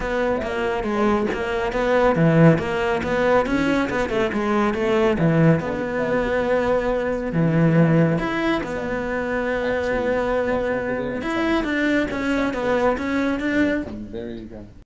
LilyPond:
\new Staff \with { instrumentName = "cello" } { \time 4/4 \tempo 4 = 139 b4 ais4 gis4 ais4 | b4 e4 ais4 b4 | cis'4 b8 a8 gis4 a4 | e4 b2.~ |
b4 e2 e'4 | b1~ | b2 e'4 d'4 | cis'4 b4 cis'4 d'4 | }